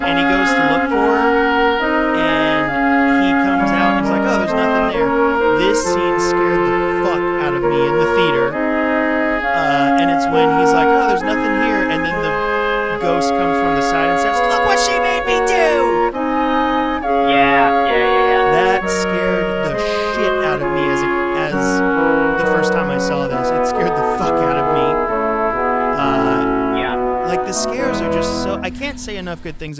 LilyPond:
<<
  \new Staff \with { instrumentName = "flute" } { \time 4/4 \tempo 4 = 67 f''4 fis''4 dis''4 f''4~ | f''8 dis''4 cis''8 c''2~ | c''8 cis''4 dis''4 f''4 fis''8~ | fis''8 gis''2 f''4.~ |
f''4 fis''8 ais''8 gis''4 f''4 | fis''4 dis''2 cis''4 | ais'4 b'4. a'8 gis'4 | a'8 gis'8 fis'2 e'4 | }
  \new Staff \with { instrumentName = "oboe" } { \time 4/4 gis'4 ais'4. gis'4. | cis''8 ais'8 c''8 ais'4 a'4.~ | a'8 ais'4 gis'2 ais'8~ | ais'8 gis'4 c''4 cis''4.~ |
cis''2 dis''4 cis''4~ | cis''2 c''4 gis'4 | fis'2 e'8 dis'8 e'4~ | e'2~ e'8 dis'8 b4 | }
  \new Staff \with { instrumentName = "clarinet" } { \time 4/4 cis'2 dis'4 cis'4~ | cis'4 c'8 cis'8 dis'8 f'4.~ | f'4. dis'4 cis'4.~ | cis'8 dis'4 gis'2~ gis'8~ |
gis'4 fis'8 f'8 dis'4 gis'4 | fis'4 ais'4 gis'8 fis'8 f'4 | cis'4 fis4 b2 | a8 b8 cis'4 b8. a16 gis4 | }
  \new Staff \with { instrumentName = "bassoon" } { \time 4/4 cis'8 c'8 ais4 c'4 cis'4 | g4 a8 ais4 f4.~ | f8 ais4 c'4 cis'4 ais8~ | ais8 c'4 gis4 cis'4. |
b4 ais4 c'4 cis'4 | ais4 fis4 gis4 cis4 | fis8 e8 dis8 cis8 b,4 e8 dis8 | cis8 b,8 a,4 b,4 e,4 | }
>>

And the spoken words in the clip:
and he goes to look for her. And he comes out and he's like, oh, there's nothing there. This scene scared the fuck out of me in the theater. Uh, and it's when he's like, oh, there's nothing here. And then the ghost comes from the side and says, look what she made me do. Yeah, yeah, yeah, yeah. That scared the shit out of me as a as the first time I saw this. It scared the fuck out of me. Uh Yeah. like the scares are just so I can't say enough good things